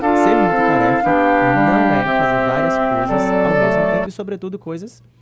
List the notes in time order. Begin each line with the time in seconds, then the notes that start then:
0.00 D4 F4 A4 F5
0.50 C4 E4
1.02 B3 D4 G4
1.54 G3
2.03 C4 E5
3.07 F#3 A4 D5
3.57 A3